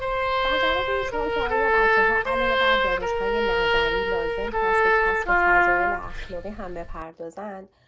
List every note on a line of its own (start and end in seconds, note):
0.00 1.11 C5
1.11 1.49 A#4
1.49 2.24 A4
2.25 3.00 C5
3.01 4.51 A#4
4.52 5.26 A4
5.26 6.01 F4